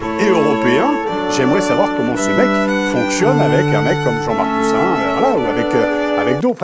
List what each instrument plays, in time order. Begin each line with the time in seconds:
0.00 double bass A3, clarinet E4, horn A4, violin C#5
1.06 double bass F#3, clarinet D4, violin D5
2.14 double bass G3, horn B4, violin E5
2.67 violin F#5
2.95 violin G5
3.20 double bass D3, horn A4, violin F#5
4.28 double bass A3, clarinet C#4, violin E5
5.35 double bass B3, clarinet D4, violin D5
5.87 horn G#4